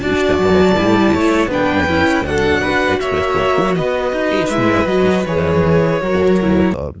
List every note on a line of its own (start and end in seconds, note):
0.00 0.38 D4
0.00 0.75 F#4
0.00 1.13 D5
0.00 1.50 A5
0.38 0.76 F#3
0.75 1.14 G3
0.75 1.49 E4
1.13 1.47 A3
1.13 1.50 C#5
1.47 1.84 B3
1.47 1.87 D4
1.47 2.25 B4
1.47 2.25 G5
1.87 2.25 C#4
1.87 2.24 E4
2.24 3.00 D4
2.24 4.49 F#4
2.24 2.61 A4
2.24 3.00 F#5
2.61 2.98 B4
3.00 3.75 A#3
3.00 3.76 C#5
3.00 3.75 E5
3.75 4.12 B3
3.75 6.01 B4
3.75 4.50 D#5
4.12 4.49 D#4
4.49 4.85 G#3
4.49 4.87 E4
4.49 4.86 E5
4.85 5.23 F#3
4.85 5.25 F#4
4.85 5.24 D#5
5.25 6.01 E3
5.25 6.01 G#4
5.25 6.74 C#5
6.01 6.74 F#3
6.01 6.38 F#4
6.01 6.74 A#4
6.40 6.74 E4